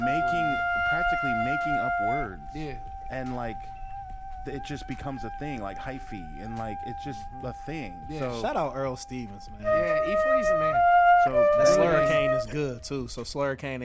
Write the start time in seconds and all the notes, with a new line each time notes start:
0.00 F5
2.24 G5
9.62 D#5
10.72 F5
11.31 D5
11.89 D#5